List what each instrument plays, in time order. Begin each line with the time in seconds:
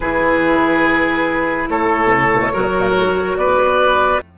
0.00 bassoon E3, clarinet E4, oboe G#4, flute B4
1.68 bassoon A3, oboe A4, flute C#5
2.52 bassoon F#3, clarinet F#4, oboe A#4
3.36 bassoon B3, oboe B4, flute D5